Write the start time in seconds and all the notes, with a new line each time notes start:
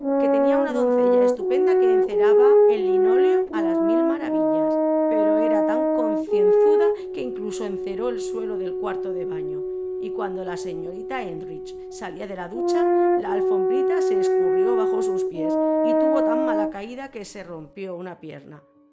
0.00 C#4
0.67 B3
1.39 F#4
2.10 G#4
2.76 F#4
3.50 E4
4.18 D#4
6.27 G#4
6.96 F#4
12.54 F4
13.24 F#4
15.34 D#4